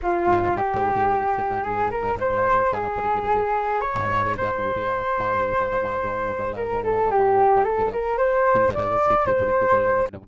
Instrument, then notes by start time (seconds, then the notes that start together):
flute
0.02 F4
0.57 G4
1.63 G#4
1.90 A#4
2.20 C5
2.73 G#4
3.81 C#5
4.37 C5
6.56 A#4
6.83 A4
7.10 G4
7.64 A4
7.92 A#4
8.17 C5
8.73 D5
9.26 C5